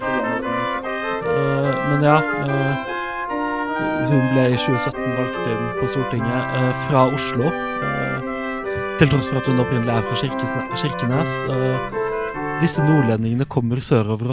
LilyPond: <<
  \new Staff \with { instrumentName = "trumpet" } { \time 4/4 \tempo 4 = 146 c''4 d''4 dis''4 d''4 | e''4 f''4 g''4 gis''4 | ais''4 g''4 gis''4 g''8 f''8 | dis''4 d''2 c''4~ |
c''4 e''4 g''4 f''4 | e''4 d''4 e''8 d''4.~ | d''4 c''4. d''8 e''4 | d''4 c''2 b'4 | }
  \new Staff \with { instrumentName = "oboe" } { \time 4/4 g'8 a'8 b'4 c''4 f'4 | g'4 f'4 c''2 | ais'2 c''4 d''4 | c''2 b'4 g'4~ |
g'4 c''4 d''2 | c''4 b'4 c''2 | b'4 g'4 a'8 b'8 c''4 | b'4 a'8 b'8 a'4 g'4 | }
  \new Staff \with { instrumentName = "trombone" } { \time 4/4 dis'4 f'4 g'8 a'8 ais'4 | c''4 ais'8 gis'8 g'8 e'8 f'4~ | f'4 dis'2 d'4 | g'4 gis'4 g'8 f'8 e'4~ |
e'4 g'2.~ | g'2. a'4 | g'8 f'8 e'4 f'4 g'4~ | g'8 f'8 e'4 fis'4 d'4 | }
  \new Staff \with { instrumentName = "tuba" } { \time 4/4 c'2. ais4 | c'4 d'4 e'8 c'8 f'4 | d'4 dis'4 c'4 b4 | c'4 f4 g4 c4~ |
c4 c'4 b2 | c'4 g4 c'4 f4 | g4 c'4 f4 c4 | g4 a4 d4 g4 | }
>>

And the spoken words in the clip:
förvånar väl mig inte. men ja. Hun ble i 2017 valgt inn på Stortinget eh, fra Oslo. eh, til tross for at hun opprinnelig er fra Kirkesne Kirkenes. Eh, disse nordlendingene kommer sørover